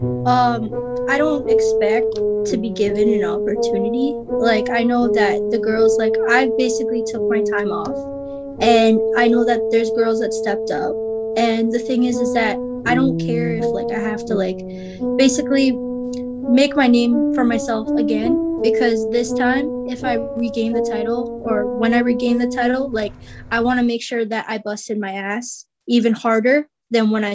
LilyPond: \new Staff \with { instrumentName = "tuba" } { \time 4/4 \tempo 4 = 84 b,4 b4 a4 gis8 fis8 | gis4 ais4 b4 gis4 | a2 gis4 cis'4 | a1~ |
a4 b4 e4 ais4 | fis4 b2 cis'4 | d'8 cis'8 d'8 e'8 a4 b4 | cis'4 ais4 b2 | }